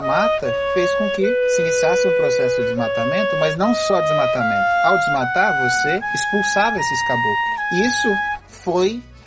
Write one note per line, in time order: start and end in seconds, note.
0.00 0.40 D#5
0.41 1.21 C#5
1.21 2.77 B4
2.77 3.57 C#5
3.59 4.37 D#5
4.37 5.17 F5
5.19 5.99 F#5
5.99 6.77 G#5
6.77 7.56 A#5
7.56 8.36 G#5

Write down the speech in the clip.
mata fez com que se iniciasse um processo de desmatamento, mas não só desmatamento. Ao desmatar, você expulsava esses caboclos. Isso foi